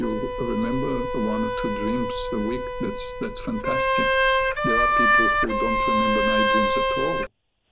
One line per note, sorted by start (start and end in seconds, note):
0.00 3.63 B4
3.63 4.54 C5
4.55 5.46 D5
5.48 7.27 C5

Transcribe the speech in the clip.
you remember one or two dreams a week, that's that's fantastic. There are people who don't remember night dreams at all,